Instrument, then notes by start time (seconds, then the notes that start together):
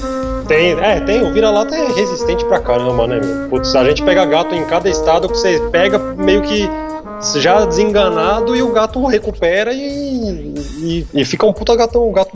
bassoon
0.00 C4
0.43 G#3
0.85 C#4
1.74 B3
2.17 A#3
2.64 B3
3.04 C#4
3.53 C4
3.96 D4
4.40 D#4
4.84 D#3
5.26 A#3
5.71 C4
6.16 D4
6.58 D#4
7.03 G#3
7.46 A#3
7.94 A3
8.34 A#3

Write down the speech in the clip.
Tem, é, tem. O vira-lata é resistente pra caramba, né, meu? Putz, a gente pega gato em cada estado que você pega meio que já desenganado e o gato recupera e, e, e fica um puta gato, um gato